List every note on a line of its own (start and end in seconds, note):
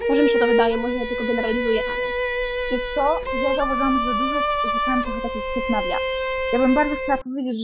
0.00 0.70 A#4
0.70 3.23 B4
3.25 3.59 C5
3.59 5.04 D5
5.04 7.21 C5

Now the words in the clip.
Może mi się to wydaje, może ja tylko generalizuję, ale... Wiesz co, ja zauważyłam, że dużo rzucałem trochę takich słów na wiatr. Ja bym bardzo chciała powiedzieć,